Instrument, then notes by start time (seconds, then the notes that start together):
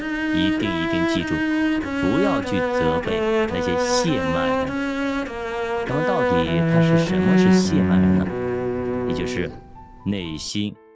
cello
0.00 D#4
0.63 E4
1.20 D#4
1.84 C#4
2.43 B3
3.04 A3
3.49 B3
4.07 C4
4.67 C#4
5.26 A#3
5.89 B3
6.46 E3
7.08 F#3
7.64 F#2
8.28 B2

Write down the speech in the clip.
一定一定记住，不要去责备那些亵慢人。那么，到底他是什么是亵慢人呢？也就是。内心